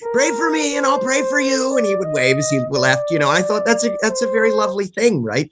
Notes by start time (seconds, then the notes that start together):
0.01 A#4
0.72 C5
1.70 D5
2.02 D#5
2.73 D5
4.07 C5